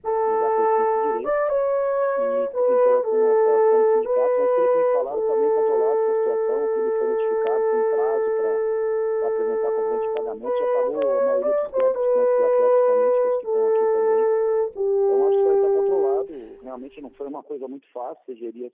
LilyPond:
\new Staff \with { instrumentName = "horn" } { \time 4/4 \tempo 4 = 118 a'2~ a'8 d''8 cis''4~ | cis''4 b'4 a'2 | b'2 a'2~ | a'1~ |
a'1~ | a'8 b'4 cis''4 d''8 c''8 b'8~ | b'2~ b'8 a'4.~ | a'4 g'2. | }